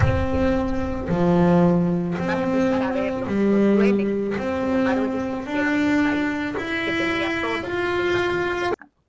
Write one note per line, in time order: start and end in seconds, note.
0.00 1.08 C4
1.08 2.17 F3
2.18 3.26 C4
3.26 4.35 G3
4.37 5.46 C4
5.46 6.55 D4
6.57 7.63 E4
7.63 8.72 F4